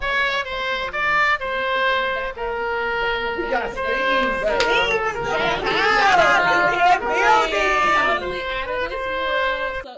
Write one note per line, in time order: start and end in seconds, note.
0.00 0.45 C#5
0.45 0.91 C5
0.92 1.39 D5
1.39 2.33 C5
2.36 3.75 A#4
3.75 4.45 C5
4.47 4.89 A#4
4.89 5.12 A4
5.14 5.61 A#4
5.62 6.09 A4
6.10 7.00 F4
7.00 7.47 A#4
7.50 8.21 D5
8.21 8.65 C5
8.65 8.89 B4
8.89 9.83 C5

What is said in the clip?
all of our personal links. Steve is in the background. We finally got him We back got today. Steve back. Steve is in the house. he's He's in in the building. Totally out of this world. So